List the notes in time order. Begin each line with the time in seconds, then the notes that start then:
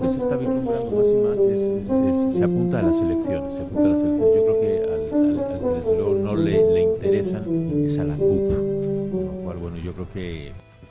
0.00 C4
0.19 B3
0.44 C4
0.65 A#3
0.90 G#3
1.36 G3
1.88 C4
2.33 F3
2.81 E4
3.24 C#4
3.75 D4
4.18 A3
5.11 D4
5.36 C#4
5.62 B3
5.84 A3
6.04 G3
6.33 E3
6.51 A3
7.02 G3
7.24 F#3
7.46 E3
7.68 D3
8.18 G3
9.11 F#3